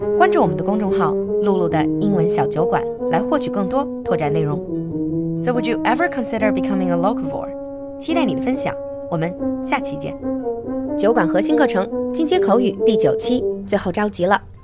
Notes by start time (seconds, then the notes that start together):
0.00 G#3
0.43 F#3
0.86 G3
1.26 G#3
1.70 D#3
2.10 G#3
2.56 A#3
2.98 B3
4.04 A#3
4.22 G#3
4.49 F#3
4.68 E3
4.89 D#3
5.09 E3
5.53 D#4
5.95 C#4
6.39 C4
7.23 C#4
8.09 C4
8.52 C#4
9.39 C4
9.78 C#4
10.22 C4
10.43 A#3
10.65 C4
10.88 D4
11.07 D#4
11.49 A#3
11.90 B3
12.33 G3
12.78 A3
13.22 A#3
13.39 G3